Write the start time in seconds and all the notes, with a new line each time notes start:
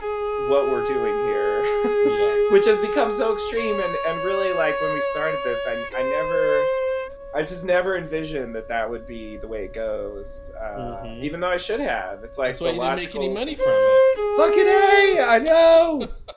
0.00 G#4
3.56 C#5
5.92 C5
7.08 C#5
13.58 C5
14.15 G#4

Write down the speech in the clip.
what we're doing here. Yeah. which has become so extreme and and really like when we started this i i never i just never envisioned that that would be the way it goes uh Mhm. even though i should have. It's like That's why you didn't make any money from it. fucking a! I know!